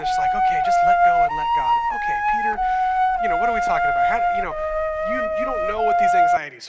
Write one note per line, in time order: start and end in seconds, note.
0.00 0.64 F#5
0.64 1.27 F5
1.28 1.90 A#5
1.90 2.54 G#5
2.55 3.17 F#5
3.17 4.44 F5
4.48 5.75 D#5
5.76 6.37 F5